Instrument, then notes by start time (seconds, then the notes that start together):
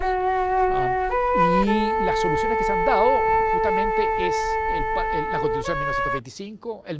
flute
0.00 F#4
1.09 B4
1.65 A4
5.64 C#5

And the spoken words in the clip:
políticos y las soluciones que se han dado justamente es la Constitución de 1925, el